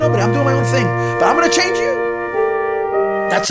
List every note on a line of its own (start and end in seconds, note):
0.00 1.15 A#2
0.00 2.30 F4
0.00 3.45 A#4
0.00 2.87 D5
1.15 2.30 A#3
2.30 2.89 A3
2.30 3.45 G4
2.91 3.45 G3
2.91 3.45 D#5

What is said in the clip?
nobody. I'm doing my own thing. But I'm going to change you. That's